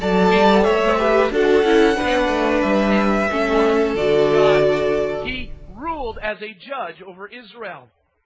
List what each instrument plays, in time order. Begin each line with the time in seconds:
0.00 cello F#3, viola A4, violin D5 A5
0.33 cello G3
0.63 cello A3, violin C#5 E5
0.97 viola G4, violin B4
1.30 cello D4, viola F#4, violin A4 F#5
1.63 cello C#4, viola E4
1.96 cello B3, viola D4, violin B4
2.28 cello A3
2.62 cello G3, violin E5
3.31 cello A3, viola C#4, violin A4
3.94 cello D3, viola F#4, violin D5